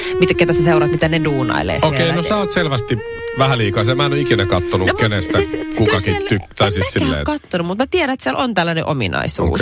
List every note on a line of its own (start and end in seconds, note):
0.00 0.33 F#4
0.33 0.99 F4
1.00 1.66 D#4
1.68 2.97 G#4
2.97 3.60 A#4
3.60 4.92 F4
4.98 6.30 D#4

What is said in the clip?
mitä, ketä sä seuraat, mitä ne duunailee Okei, siellä. no sä oot selvästi vähän liikaa. Se mä en ole ikinä kattonut, no, kenestä siis, kyllä kukakin tykkää. en Siis mäkään silleen, kattonut, mutta mä tiedän, että siellä on tällainen ominaisuus.